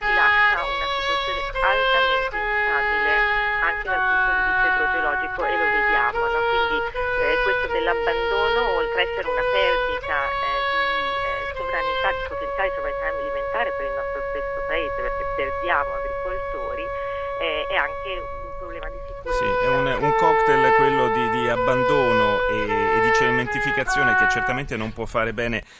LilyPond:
\new Staff \with { instrumentName = "oboe" } { \time 4/4 \tempo 4 = 78 gis'8. cis''4~ cis''16 c''4 gis'4~ | gis'4 fis'2 gis'4 | ais'4 b'4 ais'2 | b'4 cis''2 c''4 |
cis''1~ | cis''1~ | cis''4 b'4 a'2 | b'4. a'4 gis'8 fis'4 | }